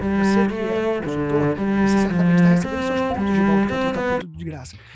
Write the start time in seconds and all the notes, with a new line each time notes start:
0.00 G3
0.49 A3
1.05 D3
1.57 G3
2.10 F3
2.63 C4
3.16 G3
3.69 C4
3.94 B3